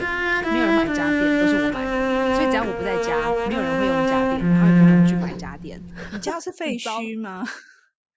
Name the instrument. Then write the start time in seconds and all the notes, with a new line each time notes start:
cello
0.00 F4
0.43 E4
0.86 D4
1.73 C4
2.64 A#3
3.51 C4
4.40 F3